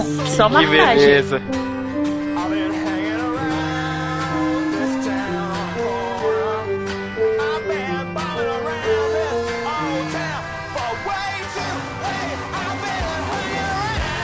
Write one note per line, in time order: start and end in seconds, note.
0.00 0.48 D3
0.49 1.44 G3
1.46 1.92 C4
1.92 2.40 D4
2.40 3.35 D#4
3.37 4.30 D#3
4.30 4.77 D#4
4.77 5.24 C4
5.27 5.74 F3
5.74 6.20 A#3
6.20 6.65 A3
6.65 7.12 G3
7.16 7.63 A3
7.63 7.86 G3
7.86 8.34 F3
8.34 8.82 A#3
8.83 9.29 A3
9.29 9.76 A#3
9.76 10.24 D#3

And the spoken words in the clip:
Só uma Que beleza.